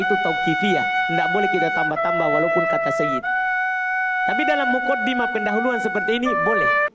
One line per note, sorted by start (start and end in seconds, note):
0.00 1.91 F#5
1.95 3.22 E5
3.22 6.24 F#5
6.24 6.88 D5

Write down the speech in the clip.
itu tauqifiyah. Tidak boleh kita tambah-tambah walaupun kata Sayyid. Tapi dalam mukaddimah pendahuluan seperti ini boleh.